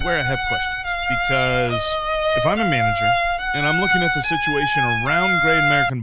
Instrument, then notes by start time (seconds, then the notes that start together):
violin
0.00 F#5
0.83 F5
1.69 D#5
2.56 F5
3.38 F#5
4.23 G#5
5.06 F5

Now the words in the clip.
where I have questions because if I'm a manager and I'm looking at the situation around Great American